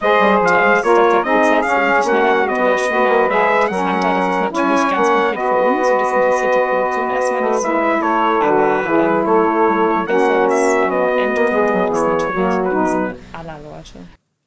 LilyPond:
<<
  \new Staff \with { instrumentName = "trumpet" } { \time 4/4 \tempo 4 = 146 dis''4 f''4 cis''4 dis''4 | f''4 fis''4 dis''2 | e''4 fis''2 gis''4 | fis''4 dis''2.~ |
dis''2~ dis''8 e''4 cis''8~ | cis''8 b'2 cis''4.~ | cis''8 fis''4 e''4 dis''4.~ | dis''4 cis''4.~ cis''16 b'4~ b'16 | }
  \new Staff \with { instrumentName = "saxophone" } { \time 4/4 c''2 ais'4 gis'4~ | gis'4 fis'2 b'4~ | b'4 ais'2 cis''4~ | cis''4 b'2.~ |
b'2.~ b'8 a'8~ | a'4. gis'4 a'4.~ | a'8 fis'2.~ fis'8 | gis'2 fis'2 | }
  \new Staff \with { instrumentName = "saxophone" } { \time 4/4 gis'2 f'4 dis'4 | cis'2 b4 fis'4 | gis'4 cis'2 e'4 | cis'4 fis'2.~ |
fis'2~ fis'8 e'4.~ | e'8 fis'4 e'2~ e'8~ | e'8 cis'2~ cis'8 b4~ | b2 ais4 dis'4 | }
  \new Staff \with { instrumentName = "bassoon" } { \time 4/4 gis8 g8 f8 gis8 ais4 c'4 | cis'4 ais4 b4. ais8 | gis4 fis2 cis'4 | ais4 b2.~ |
b2 a8 gis4 a8~ | a8 d4 e4 a4.~ | a8 ais2 b4 ais8 | gis8 fis8 e4 fis4 b,4 | }
>>